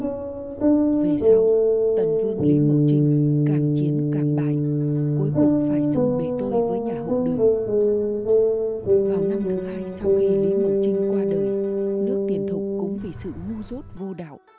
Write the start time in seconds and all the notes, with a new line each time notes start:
0.00 C#4
0.61 D4
1.20 A3
2.38 D3
5.34 D4
5.94 B3
6.51 A#3
7.08 B3
7.37 A3
7.67 G#3
8.25 A3
8.85 G3
9.43 F#3
10.02 G3